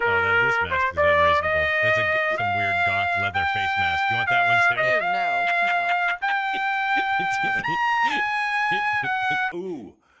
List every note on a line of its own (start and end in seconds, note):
0.00 0.69 A#4
0.70 0.94 C5
0.96 1.42 D5
1.42 2.37 D#5
2.37 3.32 F5
3.33 4.26 G5
4.26 4.74 F5
4.76 5.00 D#5
5.00 6.19 F5
6.21 7.63 G5
7.63 8.10 A#5
8.10 9.03 G#5
9.03 9.51 F#5